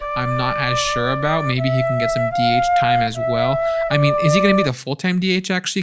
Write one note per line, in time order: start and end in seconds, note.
0.00 1.55 D5
1.57 2.30 E5
2.30 3.08 F5
3.14 3.89 E5
3.89 4.67 D5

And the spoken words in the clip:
I'm not as sure about. Maybe he can get some DH time as well. I mean, is he going to be the full time DH actually?